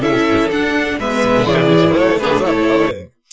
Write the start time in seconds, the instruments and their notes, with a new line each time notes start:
0.00 cello C#4, viola E4, violin A4 E5
0.50 viola D4, cello D4, violin F#5
0.98 cello G#3, viola B3, violin B4 E5
1.45 cello E3, viola E4, violin G#4 D5
1.95 cello A3, violin A4 C#5
2.18 viola D4, violin G#4 B4
2.43 viola E4, violin A4 C#5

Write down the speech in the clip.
monstres. Tu vas dire, mais c'est quoi Jamais tu Ouais, vas dire c'est ça. ça, bah ouais.